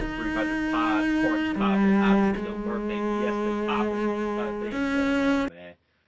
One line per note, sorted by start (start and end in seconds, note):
0.00 1.55 D#4
1.55 2.34 G3
2.36 4.72 G#3
4.72 5.48 C#4